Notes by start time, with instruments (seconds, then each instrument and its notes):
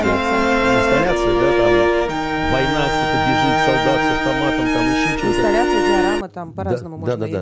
0.00 cello A3, viola C4, violin C5 F5
1.05 cello A#3, viola F4, violin A#4 D5
2.07 cello D#3, viola D#4, violin G5
4.16 cello D#4
4.65 violin G#5
5.17 cello D4, viola F4, violin A#5